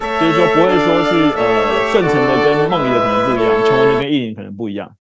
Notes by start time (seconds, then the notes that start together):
0.00 A3 A4 C#5 E5
0.66 D4 D5 F5
1.34 A3 C#5 E5
1.69 G4
2.00 D3 F#4 A4 D5
2.69 G#3 E4 B4 E5
3.35 A3 A4 C#5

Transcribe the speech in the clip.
就是说不会说是呃顺成的跟梦怡的可能不一样，琼文的跟艺林可能不一样。